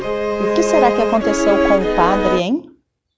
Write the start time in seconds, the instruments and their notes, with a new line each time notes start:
0.00 cello G#3, viola G#4, violin C5 D#5
1.20 cello C#4, viola E4, violin G#4 C#5
1.79 cello B3, viola D#4, violin D#5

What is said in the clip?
E o que será que aconteceu com o padre, hein?